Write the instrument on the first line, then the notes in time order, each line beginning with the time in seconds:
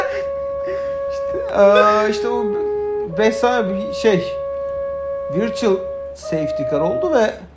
horn
0.00 C#5
1.53 G#4
3.09 C#5
6.22 D#5